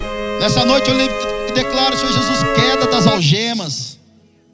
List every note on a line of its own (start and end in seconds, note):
0.00 1.61 G#3
0.00 2.39 G#4
0.00 1.59 C5
0.00 1.58 D#5
1.59 3.19 C#4
1.59 3.19 C#5
1.59 3.19 E5
2.40 3.19 A4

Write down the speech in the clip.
Nessa noite eu declaro, Senhor Jesus, queda das algemas,